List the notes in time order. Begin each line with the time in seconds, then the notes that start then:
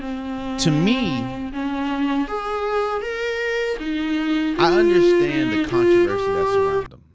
0.00 C4
1.52 C#4
2.28 G#4
3.01 A#4
3.79 D#4
4.56 F4
5.28 D#4
5.71 F4
6.08 G4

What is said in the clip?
To me, I understand the controversy that's around him.